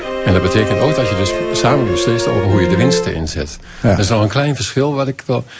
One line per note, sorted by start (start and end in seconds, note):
0.00 0.95 C4
0.00 1.23 G4
0.00 2.18 C5
0.00 1.86 D#5
0.96 1.25 A#3
1.23 1.87 A3
1.23 3.09 F4
1.86 2.48 A#3
1.86 2.47 C#5
2.18 2.79 A#4
2.48 3.10 F3
2.48 3.11 C5
2.79 3.10 A4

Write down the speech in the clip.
En dat betekent ook dat je dus samen beslist over hoe je de winsten inzet. Ja. Er is nog een klein verschil wat ik wel